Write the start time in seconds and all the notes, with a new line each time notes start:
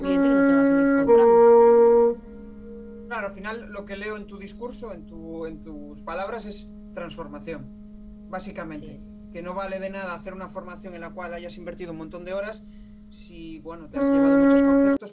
0.00 C#4
1.06 A#3
2.12 G#3
13.94 C#4